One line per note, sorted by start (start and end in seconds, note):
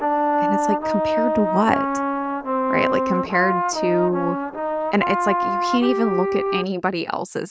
0.00 0.81 D4
0.81 1.64 D#4
1.64 2.44 C#4
2.44 3.27 C4
3.32 3.73 F4
3.73 4.11 D#4
4.11 4.53 C#4
4.53 4.95 D#4
5.00 5.81 F4
5.81 6.64 G4